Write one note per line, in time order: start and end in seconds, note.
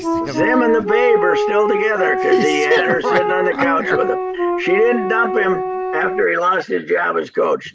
0.00 0.27 E4
0.30 0.83 D#4
0.83 1.91 G#4
1.91 3.00 F#4
3.00 3.52 G#4
3.52 3.79 C#4
3.81 4.34 F#4
4.34 4.61 F4
4.61 6.23 F#4